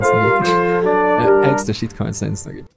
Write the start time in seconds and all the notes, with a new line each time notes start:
0.00 A3 F4 C5 F5
0.21 G3 A#4
0.41 F3 A4 C5
0.81 F#3 D4 D5
1.22 G3 G4 A#4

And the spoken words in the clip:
es noch gibt. äh, ärgste Shitcoins, den es noch gibt,